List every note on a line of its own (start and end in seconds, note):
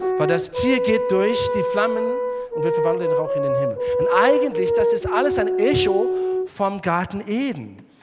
0.00 0.47 F#4
0.53 2.51 B4
2.51 2.99 A#4
2.99 3.24 B4
3.24 3.74 C#5
3.75 4.50 B4
4.51 5.00 A#4
5.00 6.49 F#4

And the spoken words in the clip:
Weil das Tier geht durch die Flammen und wird verwandelt in Rauch in den Himmel. Und eigentlich, das ist alles ein Echo vom Garten Eden.